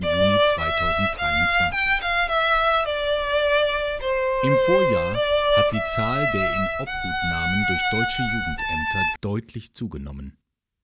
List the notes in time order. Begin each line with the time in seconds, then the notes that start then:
0.02 D5
0.58 E5
1.17 F5
1.71 G5
2.01 F5
2.28 E5
2.85 D5
4.01 C5
5.14 D5
5.73 E5
6.86 F#5
8.57 A5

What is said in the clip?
Juni 2023. Im Vorjahr hat die Zahl der in Obhutnahmen durch deutsche Jugendämter deutlich zugenommen.